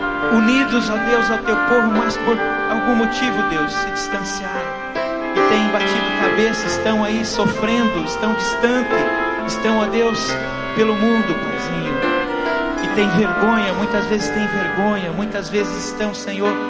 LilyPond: \new Staff \with { instrumentName = "oboe" } { \time 4/4 \tempo 4 = 127 f'2 g'4 f'4 | e'8 a'8 g'2.~ | g'2. gis'4~ | gis'2.~ gis'8 ais'8 |
c''4 ais'4. gis'4. | cis''4 dis''4 cis''2~ | cis''4 c''4 ais'4 gis'8 fis'8 | f'4 ais'4 gis'2 | }